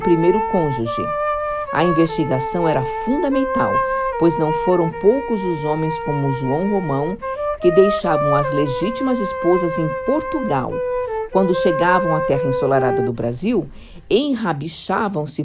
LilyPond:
\new Staff \with { instrumentName = "flute" } { \time 4/4 \tempo 4 = 146 a'2 d''2 | cis''4 a'2. | c''2 ais'4. a'8 | ais'1~ |
ais'4. c''8 d''8 dis''4 d''8~ | d''8 c''8 b'8 c''2~ c''8~ | c''2 b'4 a'8 b'8 | c''2 b'4 g'4 | }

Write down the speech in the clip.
primeiro cônjuge. A investigação era fundamental, pois não foram poucos os homens como João Romão que deixavam as legítimas esposas em Portugal. Quando chegavam à terra ensolarada do Brasil, enrabichavam-se